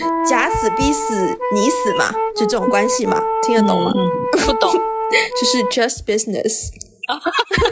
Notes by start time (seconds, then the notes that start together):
0.00 E4
0.45 A4
1.38 B4
2.11 A4
2.32 G#4
2.57 B4
3.01 A4
3.91 B4
4.37 A4
5.28 B4